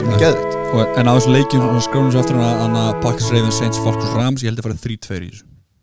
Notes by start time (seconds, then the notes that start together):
0.00 G#3 E4 B4 E5
1.07 A3 A4 C#5
2.12 E3 G#4 B4
3.18 A2 C#4 E4 A4